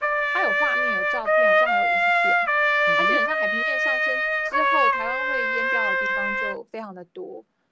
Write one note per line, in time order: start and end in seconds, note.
0.01 1.24 D5
1.24 1.66 D#5
1.66 2.47 F5
2.47 3.27 D5
3.27 4.50 D#5
4.52 4.91 C#5
4.91 6.56 C5